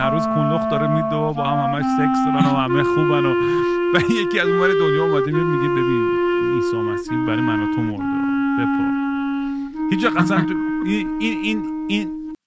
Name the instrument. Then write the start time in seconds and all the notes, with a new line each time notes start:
clarinet
0.00 A3
1.35 A#3
1.77 C4
2.65 F4
4.41 G4
5.30 F4
7.04 D#4
7.95 C#4
9.71 D#4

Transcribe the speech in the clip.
هر روز کونلخ داره میدو و با هم همش سکس دارن و همه خوبن و یکی از اونور دنیا اومده میاد میگه ببین عیسی مسیح برای من و تو مرده. بپا. هیچ اصلا این این این